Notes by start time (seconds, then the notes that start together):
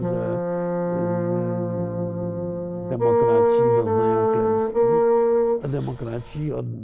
0.00 F3
2.98 A#3
3.83 A3
4.73 A#3